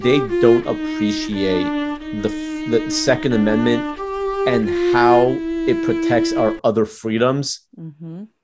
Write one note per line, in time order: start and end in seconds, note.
0.01 0.29 G4
0.29 0.62 F4
0.64 1.29 D#4
1.33 1.99 D4
1.99 3.30 D#4
3.30 3.96 D4
3.97 4.63 G4
4.64 5.26 F4
5.26 6.58 E4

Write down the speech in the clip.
they don't appreciate the the Second Amendment and how it protects our other freedoms, mm-hmm.